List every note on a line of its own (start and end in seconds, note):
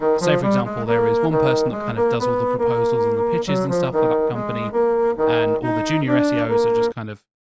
0.00 0.20 D#3
0.20 0.41 F3
0.41 0.63 G3
0.64 0.86 G#3
0.86 1.29 A#3
1.30 1.71 D#3
1.71 1.92 G#3
1.96 2.17 A#3
2.18 2.58 B3
2.58 3.44 A#3
3.46 3.68 F#3
3.68 3.90 F3
3.92 4.32 D#3
4.32 4.71 G#3
4.71 5.15 A#3
5.17 5.60 D#3
5.61 6.05 D#4
6.06 6.48 D4
6.48 6.91 A#3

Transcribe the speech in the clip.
say for example, there is one person that kind of does all the proposals and the pitches and stuff for that company, and all the junior SEOs are just kind of